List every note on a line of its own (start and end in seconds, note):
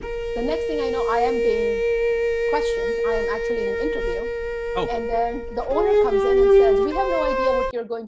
0.02 5.69 A#4
5.70 6.08 G#4
6.08 6.90 G4
6.90 7.71 C5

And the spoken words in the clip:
The next thing I know, I am being questioned. I am actually in an interview. Oh. And then the owner comes in and says, We have no idea what you're going